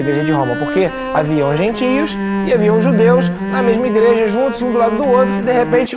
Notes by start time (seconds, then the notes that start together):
0.00 D#4
0.40 D4
0.87 C4
1.25 A#3
1.70 G#3
2.09 G3
2.53 F3
3.36 G3
3.78 G#3
4.18 A#3
4.61 G#3
5.04 G3
5.43 D#3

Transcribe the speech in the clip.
igreja de Roma, porque haviam gentios e haviam judeus na mesma igreja, juntos, um do lado do outro, e de repente